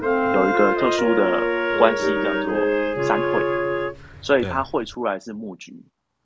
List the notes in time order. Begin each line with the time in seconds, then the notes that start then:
0.00 A3 C4 C5 F5
0.49 F4
0.76 D#5
0.97 A#3 A#4 C#5
1.72 G#3
1.97 G3 D#4
2.47 G#3 G#4 C5
2.95 C#3 F4 C#5